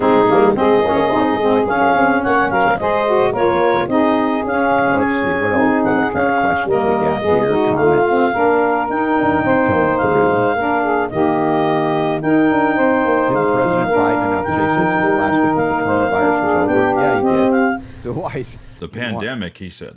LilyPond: <<
  \new Staff \with { instrumentName = "clarinet" } { \time 4/4 \tempo 4 = 108 gis'4 dis''2 f''4 | fis''8 f''8 dis''4 cis''4 dis''4 | f''4 gis''4. fis''8 f''4 | dis''2 f''2 |
g''2 f''2 | dis''2 g''2 | f''2 g''2 | f''2 g''8 f''8 dis''8 f''8 | }
  \new Staff \with { instrumentName = "saxophone" } { \time 4/4 dis'4 gis'2. | cis''8 ais'8 c''4 ais'4 gis'4~ | gis'1 | ais'4 gis'8 fis'8 f'4 ais'4~ |
ais'4 c''2 ais'8 gis'8 | g'2 ais'4 c''4~ | c''4 ais'2.~ | ais'8 c''8 ais'8 gis'8 g'2 | }
  \new Staff \with { instrumentName = "saxophone" } { \time 4/4 c'8 ais8 c'8 cis'8 dis'8 c'8 cis'4~ | cis'4 gis'8 fis'8 f'4 dis'4 | cis'2 dis'4 cis'4 | ais4 b8 dis'4 c'8 d'4 |
dis'2. d'4 | ais2 dis'2~ | dis'4 d'4 dis'2~ | dis'4 d'2 c'4 | }
  \new Staff \with { instrumentName = "tuba" } { \time 4/4 gis8 g8 gis8 ais8 c'8 gis8 cis'8 c'8 | ais8 fis8 gis4 ais4 c'4 | cis'2 c'4 cis'4 | g4 gis4 a4 ais4 |
dis'8 d'8 c'8 ais8 gis4 ais4 | dis2 dis'8 d'8 c'8 ais8 | gis8 f8 ais4 dis8 f8 g8 dis8 | ais2 b4 c'4 | }
>>